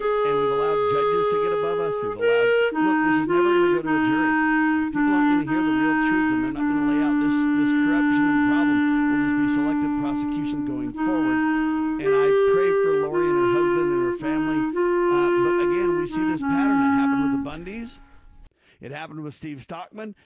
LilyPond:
\new Staff \with { instrumentName = "clarinet" } { \time 4/4 \tempo 4 = 110 gis'1 | ais'4 dis'4 f'4 dis'4~ | dis'4 d'4 dis'2 | d'1~ |
d'1 | dis'2 g'2 | f'2 dis'4 f'4~ | f'4. dis'8 cis'2 | }